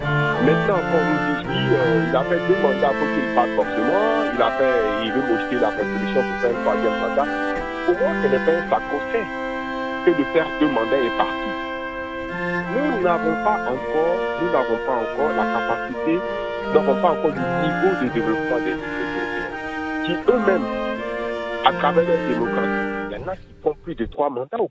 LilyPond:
<<
  \new Staff \with { instrumentName = "clarinet" } { \time 4/4 \tempo 4 = 83 d''4 f''4 g''4 d''4 | c''4 d''4 e''4 g''4~ | g''4 f''4 g''2~ | g''1~ |
g''4 a''8 g''8 f''4 d''4~ | d''8 dis''8 f''4 d''4 dis''4 | f''4 g''4 gis''4 g''4 | f''8 dis''8 d''4 c''4 ais'4 | }
  \new Staff \with { instrumentName = "oboe" } { \time 4/4 f'8 g'8 a'4 ais'4 a'4~ | a'4 g'2. | b'4 c''4 g'4 b'4 | c''1~ |
c''2. ais'4~ | ais'4 c''4 ais'2 | gis'4 ais'2. | c''4. ais'4 a'8 g'4 | }
  \new Staff \with { instrumentName = "cello" } { \time 4/4 a4 d'4 e'4 f'4 | e'4 d'4 c'4 d'4 | g'4 c'4 d'8 e'8 f'4 | e'1~ |
e'4 f'8 e'8 f'2~ | f'2. ais4 | c'8 d'8 dis'4 f'4 dis'4 | c'4 f'4. dis'8 d'4 | }
  \new Staff \with { instrumentName = "double bass" } { \time 4/4 d8 e8 f4 c8 e8 f8 g8 | a4 b4 c'4 b4 | g4 a4 b4 g4 | c'1~ |
c'4 f4 a4 ais4~ | ais4 a4 ais8 gis8 g4 | f4 dis4 d'4 dis'4 | a4 ais4 f4 g4 | }
>>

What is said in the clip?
Maintenant, quand on nous dit oui, euh, il a fait deux mandats pour qu'il parte forcément, il a fait, il veut modifier la constitution pour faire un troisième mandat. Pour moi, ce n'est pas un sacro-saint que de faire deux mandats et partir. Nous n'avons pas encore, nous n'avons pas encore la capacité, nous n'avons pas encore le niveau de développement des, Européens, qui eux-mêmes, à travers leur démocratie, il y en a qui font plus de trois mandats au